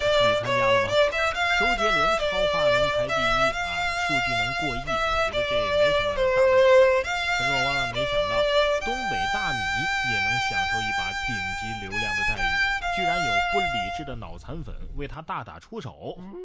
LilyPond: \new Staff \with { instrumentName = "violin" } { \time 4/4 \tempo 4 = 136 d''4 cis''4 d''8 e''8 f''4 | e''4 d''2 e''4 | f''2. e''4 | d''2 c''2 |
f''2 d''2 | g''1~ | g''2. gis''4 | g''4 f''2. | }